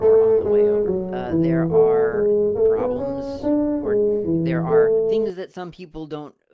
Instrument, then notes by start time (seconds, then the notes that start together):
tuba
0.00 A3
0.44 G#3
0.86 F#3
1.29 E3
1.70 A3
2.12 G#3
2.55 A3
2.78 B3
2.97 C#4
3.43 D4
3.83 G#3
4.24 E3
4.68 A3